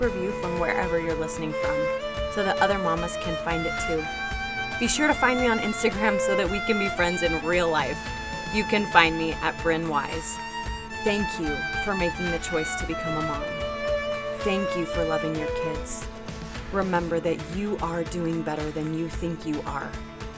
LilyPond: \new Staff \with { instrumentName = "violin" } { \time 4/4 \tempo 4 = 121 b'2. c''4 | d''2 dis''4 f''4 | g''2 f''2 | c''4 f''4 g''4 a''4~ |
a''1 | ais''2 a''4 g''4 | a''8 g''8 fis''4 e''4 d''4~ | d''4 cis''4 d''4 b'4 | }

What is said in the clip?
review from wherever you're listening from so that other mamas can find it too. Be sure to find me on Instagram so that we can be friends in real life. You can find me at Bryn Wise. Thank you for making the choice to become a mom. Thank you for loving your kids. Remember that you are doing better than you think you are.